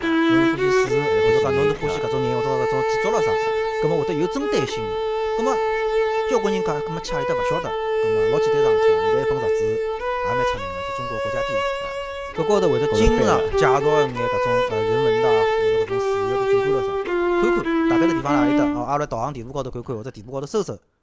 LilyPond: \new Staff \with { instrumentName = "violin" } { \time 4/4 \tempo 4 = 102 e'4 fis'8 a'4 gis'8 a'4~ | a'2.~ a'8 gis'8 | a'1 | b'4 a'2.~ |
a'4 b'4 cis''2~ | cis''4 a'2 g'8 a'8 | b'4 a'2 g'4~ | g'4 f'4 e'4 d'4 | }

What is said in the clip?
侬是欢喜水，或者讲侬是欢喜搿种人，或者搿种建筑了啥？咁么会得有针对性个。咁么。交关人讲，搿么去阿里搭勿晓得，搿么老简单桩事体啊！现在一本杂志也蛮出名个，就《中国国家地理》。搿高头会得经常介绍一眼搿种呃人文的，或者搿种自然个景观了啥，看看大概是地方哪里搭哦，阿拉导航地图高头看看，或者地图高头搜搜，